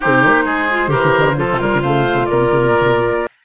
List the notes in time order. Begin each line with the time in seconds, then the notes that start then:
0.00 C4 D#4 G4 C5
0.24 A#3
0.44 G#3 G#4
0.70 F4
0.87 E3 G4 A#4
1.36 F3 F4 A4
1.60 G3 A#4
1.81 A3 C5 F5
2.25 A#3 A#4 D5